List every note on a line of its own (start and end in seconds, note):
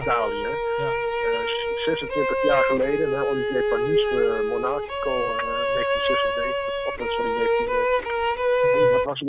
0.00 2.09 A#4
2.09 2.79 C5
2.82 4.88 G#4
4.88 6.98 C#5
6.99 7.67 A#4
7.67 8.02 B4
8.04 8.37 A#4
8.37 9.06 B4